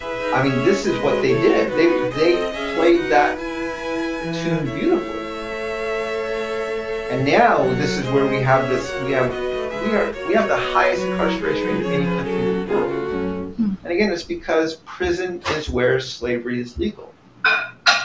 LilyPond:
<<
  \new Staff \with { instrumentName = "violin" } { \time 4/4 \tempo 4 = 142 e''2 dis''4 cis''4 | b'4 dis''4 e''4 fis''4 | gis''2. e''4~ | e''1~ |
e''2 fis''4 dis''4 | e''4 fis''8 e''8 dis''4 e''4 | cis''4 dis''4 cis''4 b'4 | cis''8 b'8 a'4 gis'8 fis'4. | }
  \new Staff \with { instrumentName = "violin" } { \time 4/4 b'4 cis''4 b'4 a'4 | fis'4 dis''4. cis''8 b'4~ | b'2. cis''4~ | cis''1~ |
cis''2. c''4 | cis''2 b'2 | cis''4. b'4 ais'8 gis'4~ | gis'4. fis'8 f'4 cis'4 | }
  \new Staff \with { instrumentName = "viola" } { \time 4/4 gis'2~ gis'8 fis'8 e'4 | dis'4 gis'8 a'8 gis'4 fis'4 | e'1~ | e'4 a'2.~ |
a'2. gis'4~ | gis'4 fis'2 gis'4 | fis'2~ fis'8 e'8 dis'4 | cis'2 b8 a4. | }
  \new Staff \with { instrumentName = "cello" } { \time 4/4 e'8 dis'8 cis'4 gis4 a4 | b4 c'4 cis'4 dis'4 | e'2 e4 a4~ | a1~ |
a2 fis4 gis4 | cis'4 ais4 b8 a8 gis4 | ais4 b4 fis4 gis8 fis8 | f4 fis4 cis4 fis,4 | }
>>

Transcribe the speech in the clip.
I mean this is what they did. They they played that tune beautifully. And now this is where we have this we have we are we have the highest incarceration rate of any country in the world. Hmm. And again, it's because prison is where slavery is legal.